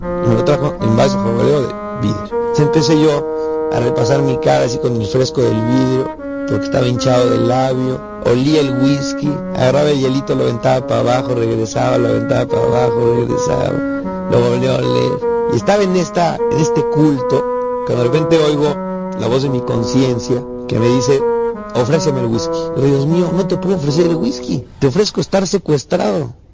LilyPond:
\new Staff \with { instrumentName = "bassoon" } { \time 4/4 \tempo 4 = 78 f4 g4 gis4 ais4 | dis2. dis'4 | cis'4 c'4 gis4 cis'4 | fis4 gis4 cis4~ cis16 cis'8.~ |
cis'16 ais4 b8 cis'8 fis4 b8 ais16~ | ais16 gis4 ais4 b4 e8.~ | e16 fis4 b,4.~ b,16 b8 ais8 | gis8 fis8 e4 fis4 b,4 | }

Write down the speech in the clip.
Y me lo trajo en vaso jabaleo de vidrio. Entonces empecé yo a repasar mi cara así con el fresco del vidrio, porque estaba hinchado del labio, olía el whisky, agarraba el hielito, lo aventaba para abajo, regresaba, lo aventaba para abajo, regresaba, lo volvió a oler. Y estaba en, esta, en este culto, cuando de repente oigo la voz de mi conciencia que me dice, ofréceme el whisky. Dios mío, no te puedo ofrecer el whisky, te ofrezco estar secuestrado,